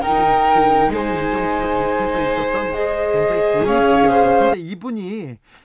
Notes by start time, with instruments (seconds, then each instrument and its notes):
0.00 double bass D#4, viola D#4, violin A#4, flute G5
0.87 double bass G#3, violin C5
0.94 flute G#5
2.73 viola G#4, flute D#5
3.64 double bass C#4, violin C#5, flute F5
4.10 violin C5